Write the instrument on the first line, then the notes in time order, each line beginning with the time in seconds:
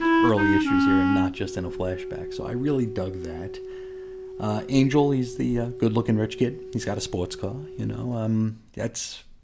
clarinet
0.00 E4
0.34 D#4
0.63 C#4
1.28 F#4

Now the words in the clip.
early issues here, and not just in a flashback. So I really dug that. Uh, Angel, he's the uh, good-looking rich kid. He's got a sports car. You know, um, that's